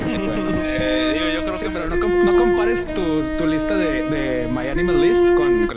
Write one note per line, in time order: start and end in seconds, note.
0.00 1.90 D#4
1.90 2.85 F4
2.86 4.74 D#4
4.74 5.70 F4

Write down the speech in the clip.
Bueno, Eh, digo, yo creo Sí, que. pero no, com- no compares tu, tu lista de, de My Animal List con, con